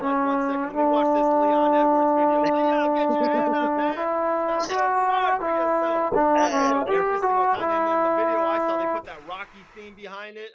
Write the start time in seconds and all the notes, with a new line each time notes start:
0.00 C#4
0.73 D4
3.96 E4
4.69 F#4
5.40 E4
6.14 D4
6.50 C#4
6.87 G4
7.22 F#4
7.59 E4